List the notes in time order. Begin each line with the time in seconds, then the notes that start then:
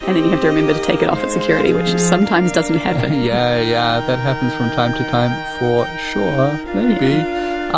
0.00 C4 D#4 G4 D#5
0.56 A#3
1.11 G#3 C5 F5
1.66 F3 G#4
2.20 A#3 D4 A#4
3.32 D#3 D#4 G5
5.53 D#4
6.66 D4 F4 F5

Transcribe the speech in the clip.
And then you have to remember to take it off at security, which sometimes doesn't happen. yeah, yeah, that happens from time to time for sure. Maybe. Yeah.